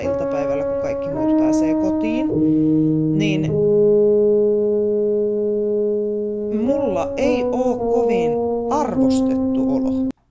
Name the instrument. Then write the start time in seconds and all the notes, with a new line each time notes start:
tuba
0.02 C#4
1.14 D#4
2.31 D#3
3.47 G#3
6.64 C#4
7.21 B3
7.78 A#3
8.94 C4